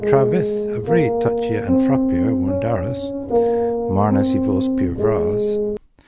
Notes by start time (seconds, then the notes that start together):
0.00 G#3
0.87 A#3
1.67 C4
2.45 C#4
3.30 A#3
4.09 C4
4.98 G#3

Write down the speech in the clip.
travith, a vri touchia and frappier i vos pur vras.